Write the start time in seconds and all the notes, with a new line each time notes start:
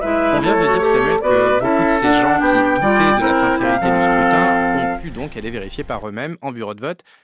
0.00 G#3 E4 B4 E5
0.41 A3 A4 C#5
0.63 F#4
0.78 G4 A4 C#5
1.21 B3 F#4 B4 D5
1.59 C#4 E4 A4 E5
2.01 D4 F#5
2.39 B3 G4 G5
2.81 G3 F4 D5
3.17 C4 E4 A#4
3.58 C3 G4 F5
3.80 F3 C4 A4